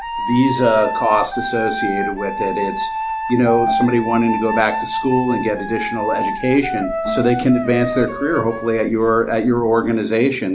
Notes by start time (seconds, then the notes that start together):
0.00 A#5
0.84 A5
1.30 G5
2.15 A5
3.45 G5
3.85 A5
5.55 G#5
5.97 A5
6.36 G#5
6.61 F#5
6.81 E5
7.22 F#5
7.47 E5
7.66 D#5
8.07 C#5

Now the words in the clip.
visa cost associated with it. It's, you know, somebody wanting to go back to school and get additional education so they can advance their career, hopefully at your, at your organization.